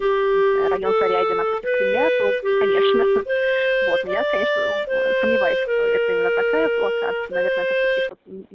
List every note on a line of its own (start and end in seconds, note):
0.00 0.81 G4
0.81 1.63 A4
1.63 2.43 B4
2.43 3.24 G4
3.25 4.06 C5
4.06 4.87 D5
4.87 5.66 C5
5.66 7.29 A#4
7.30 8.09 C5